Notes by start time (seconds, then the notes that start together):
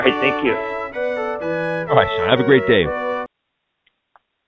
0.00 D4 F#4 A4 D5
0.44 C#4 E4 E5
0.92 B3 B4 D5 F#5
1.16 A4
1.40 E3 B4 G#5
1.86 A3 A4 C#5 E5
2.34 F#3 A#4 F#5
2.56 E5
2.81 B3 F#4 B4 D5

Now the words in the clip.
right, thank you. All right, Sean. Have a great day.